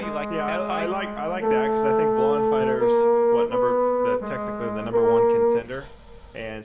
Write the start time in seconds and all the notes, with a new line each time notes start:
0.00 G#3
1.40 A3
2.78 A#3
3.49 B3
4.20 G#3
4.91 A#3